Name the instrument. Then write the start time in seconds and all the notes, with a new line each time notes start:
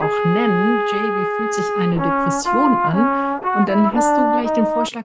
trombone
0.00 G#4
1.98 C#4
2.45 F4
2.92 C#4
3.43 F#4
3.68 E4
3.94 D4
4.44 D#4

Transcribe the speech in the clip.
auch nennen, Jay, wie fühlt sich eine Depression an? Und dann hast du gleich den Vorschlag